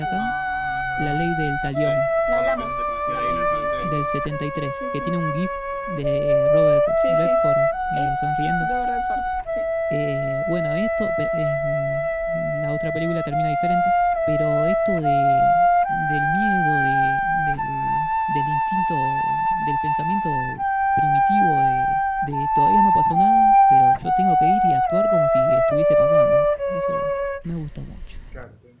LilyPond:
\new Staff \with { instrumentName = "flute" } { \time 4/4 \tempo 4 = 70 fis''2 e''4 d''4~ | d''4 cis''2 d''4 | e''4 fis''2 e''4~ | e''2.~ e''8 f''8~ |
f''8 e''4 f''4 g''4.~ | g''8 a''2.~ a''8 | g''2 a''4 g''4 | fis''4 e''4 d''4 cis''4 | }